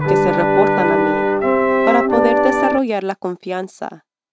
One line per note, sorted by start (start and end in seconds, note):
0.00 1.43 G3
0.00 1.42 D4
0.00 2.78 G4
0.00 1.38 B4
1.40 2.07 C4
1.40 2.12 C4
1.40 2.09 E5
2.07 2.79 B3
2.07 2.76 D4
2.07 2.79 D5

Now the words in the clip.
que se reportan a mí, para poder desarrollar la confianza,